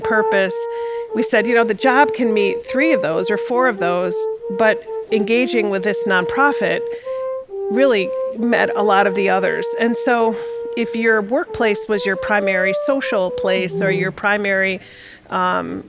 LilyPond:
\new Staff \with { instrumentName = "horn" } { \time 4/4 \tempo 4 = 136 a'4 ais'4. a'8 ais'4 | a'4 ais'4 c''4 ais'4 | f'8 g'8 a'4 ais'4 a'8 g'8 | f'4 ais'2. |
c''4 g'4 c''4 ais'4~ | ais'1~ | ais'2 a'4 b'8 c''8 | d''4. c''8 b'4 g'4 | }